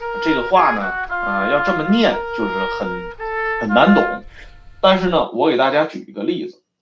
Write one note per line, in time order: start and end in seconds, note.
0.00 0.52 A#4
0.54 0.80 G#4
0.80 1.06 F#4
1.08 2.10 F4
2.10 3.14 A#4
3.18 3.68 A4
3.68 4.20 F4